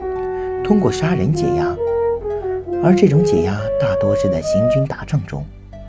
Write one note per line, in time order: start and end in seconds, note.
0.00 1.32 F#4
1.33 1.76 F4
1.76 2.21 A#4
2.21 2.41 G#4
2.41 2.63 F#4
2.66 3.07 F4
3.07 3.51 G#4
3.56 4.41 C#5
4.41 4.85 D#5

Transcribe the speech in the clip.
通过杀人解压，而这种解压大多是在行军打仗中，